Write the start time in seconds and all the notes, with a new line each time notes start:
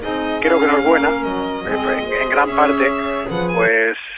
0.00 C4 D#4 G#4 D#5
0.41 C#4 F5
0.83 A#3 A#4
1.23 F#3 D#5
1.64 G#3 C4 G#4
2.06 G#4 C5
2.45 C#4 C#5 E5
3.28 F3 B4 F#5
3.48 G#5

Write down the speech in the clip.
creo que no es buena, eh, en, en gran parte, pues